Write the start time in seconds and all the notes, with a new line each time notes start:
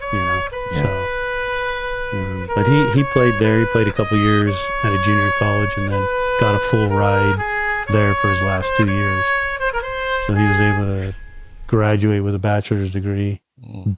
0.00 C#5
0.51 B4
2.48 A#4
2.96 C#5
3.42 B4
3.95 D#5
4.45 C#5
5.90 B4
6.89 A#4
7.37 G#4
7.86 C#5
8.60 C5
8.86 C#5
9.59 C5
9.73 A#4
9.82 C5
10.35 G#4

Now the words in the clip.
You know, Yeah. so. Um, but he he played there. He played a couple years at a junior college, and then got a full ride there for his last two years. So he was able to graduate with a bachelor's degree, Hmm.